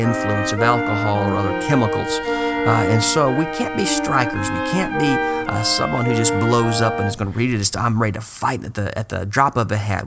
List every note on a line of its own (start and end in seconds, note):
0.00 0.55 C4
0.00 0.58 D#4
0.00 0.56 G4
0.00 0.57 D#5
0.55 0.83 A#3
0.55 1.14 D4
0.55 4.32 A#4
0.55 1.13 F5
0.85 1.13 G#3
1.13 1.41 G3
1.13 2.23 D#4
1.13 2.24 G5
1.42 1.66 F3
1.66 2.22 D#3
2.23 3.23 A#3
2.23 3.20 D4
2.23 3.22 F5
3.20 6.01 D#4
3.20 4.34 G5
3.27 3.82 D#4
3.82 4.35 D4
4.32 4.91 C4
4.32 4.88 C5
4.32 4.90 G#5
4.90 5.46 A#3
4.90 5.45 G4
4.90 5.45 G5
5.45 6.02 G#3
5.45 6.01 C5
5.45 6.58 F5
6.02 6.59 A#3
6.02 6.58 D4
6.02 7.14 A#4
6.58 7.15 D#3
6.58 7.15 A#3
6.58 7.14 G5